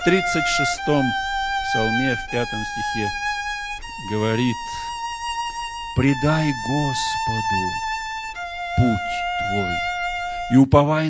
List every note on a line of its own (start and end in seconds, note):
0.00 0.76 F5
0.77 2.28 G5
2.28 3.79 G#5
3.81 6.06 A#5
6.06 8.34 A5
8.34 10.61 F5